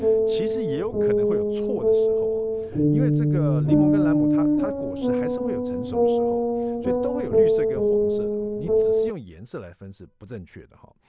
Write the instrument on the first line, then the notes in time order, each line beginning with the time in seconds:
tuba
0.00 A3
0.93 G#3
1.80 A3
2.74 D3
3.67 D4
4.57 C#4
5.01 B3
5.92 A#3
6.84 B3
7.31 A3
7.75 G#3
8.66 A3